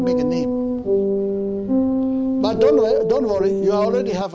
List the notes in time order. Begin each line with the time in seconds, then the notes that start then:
0.00 B3
0.84 G3
1.67 C4
2.55 A3
3.35 G3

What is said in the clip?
make a name. But don't, don't worry, you already have